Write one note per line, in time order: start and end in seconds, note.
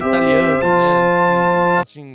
0.00 0.61 C4
0.00 0.62 G4
0.00 1.83 C5
0.00 0.61 E5
0.61 1.83 F3
0.61 1.83 F4
0.61 1.83 A5